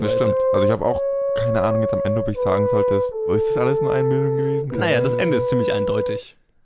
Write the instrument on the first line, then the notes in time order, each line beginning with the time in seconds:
horn
0.00 C5
0.78 C#5
2.34 B4
3.11 A4
4.70 B4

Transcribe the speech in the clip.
Das Weise. stimmt. Also ich habe auch keine Ahnung jetzt am Ende, ob ich sagen sollte, ist ist das alles nur Einbildung gewesen? Keine Naja, das. Ende ist ziemlich eindeutig.